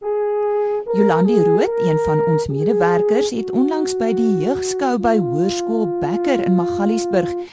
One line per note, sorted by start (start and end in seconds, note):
0.02 0.85 G#4
0.86 1.25 A#4
1.25 1.64 G#4
1.64 2.47 A#4
2.49 3.32 G#4
3.33 4.98 F#4
4.98 7.48 F4